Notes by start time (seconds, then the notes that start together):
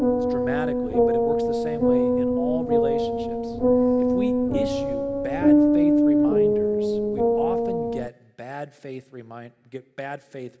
0.00 B3
0.93 A#3
1.80 B3
2.69 A#3
3.60 B3
4.51 C#4
5.41 D4
6.28 G#3
7.17 A#3